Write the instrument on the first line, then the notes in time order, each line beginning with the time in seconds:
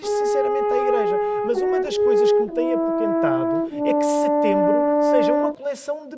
horn
0.02 G#4
1.54 F#4
1.85 G#4
2.47 E4
3.71 D4